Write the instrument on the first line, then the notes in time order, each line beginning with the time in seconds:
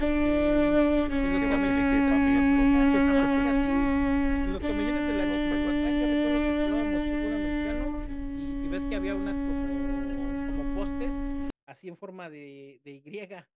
viola
0.00 D4
1.09 C#4
4.62 D4
8.07 C#4